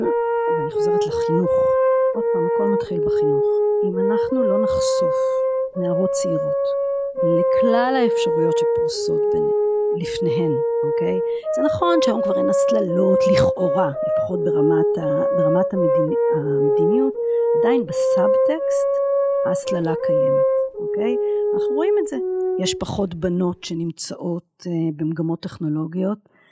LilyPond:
\new Staff \with { instrumentName = "horn" } { \time 4/4 \tempo 4 = 84 ais'4 gis'8 ais'8 c''4 ais'4 | gis'4. ais'8 c''2 | cis''2 c''4 ais'4~ | ais'8 gis'4. ais'2 |
dis''8 c''8 cis''4 c''4 cis''8 dis''8 | gis'4 cis''4 c''8 ais'8 gis'4 | ais'4 c''4 cis''4. c''16 ais'16 | c''4 gis'2 fis'4 | }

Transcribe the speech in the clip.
ואני חוזרת לחינוך, עוד פעם, הכל מתחיל בחינוך. אם אנחנו לא נחשוף נערות צעירות לכלל האפשרויות שפרוסות בין, לפניהן, אוקיי? זה נכון שהיום כבר אין הסללות לכאורה, לפחות ברמת, ה, ברמת המדיני, המדיניות, עדיין בסאבטקסט ההסללה קיימת, אוקיי? אנחנו רואים את זה. יש פחות בנות שנמצאות uh, במגמות טכנולוגיות.